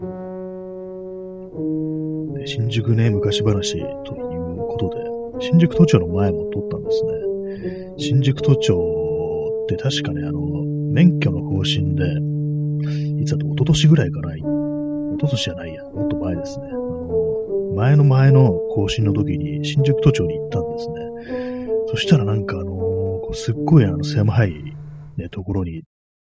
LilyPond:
\new Staff \with { instrumentName = "tuba" } { \time 4/4 \tempo 4 = 79 fis2 dis4 cis4 | gis4 cis'8 b8 ais4 b8 a8 | gis4 a8 g8 fis8 d8 a4~ | a4 d2.~ |
d2. d'4 | cis'4 d'8 cis'8 b8 a8 g4 | a4 d4 a4 ais4 | b8 a8 g4 a4 d4 | }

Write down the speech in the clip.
で新宿ね、昔話ということで、新宿都庁の前も撮ったんですね。新宿都庁って確かね、あの、免許の方針で、いつだと一昨年ぐらいかな、一昨年じゃないや、もっと前ですね。あの、前の前の更新の時に新宿都庁に行ったんですね。そしたらなんかあのー、すっごいあの狭い、ね、ところに